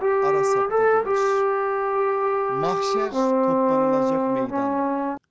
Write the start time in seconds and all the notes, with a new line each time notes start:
0.00 G4
0.69 A4
1.05 G4
3.11 C4
4.48 C#4